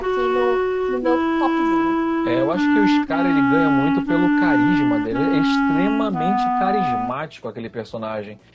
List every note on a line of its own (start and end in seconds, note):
0.01 1.02 F#4
1.02 2.53 E4
2.53 3.04 D4
3.08 4.05 C#4
4.05 5.07 D4
5.11 6.11 C#4
6.11 7.12 B3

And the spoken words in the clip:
aqui no, no meu topzinho. É, eu acho que o Scar ele ganha muito pelo carisma dele. É extremamente carismático aquele personagem.